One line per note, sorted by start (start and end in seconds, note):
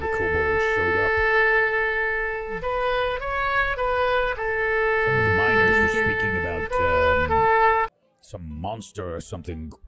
0.00 2.62 A4
2.62 3.20 B4
3.20 3.77 C#5
3.77 4.35 B4
4.36 6.69 A4
6.70 7.28 B4
7.29 7.87 A4